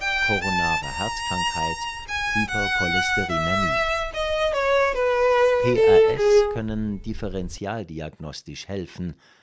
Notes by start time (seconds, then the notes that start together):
0.00 G5
0.41 A5
0.82 A#5
2.08 G#5
2.48 F#5
3.29 E5
4.13 D#5
4.53 C#5
4.94 B4
5.74 A4
6.17 G#4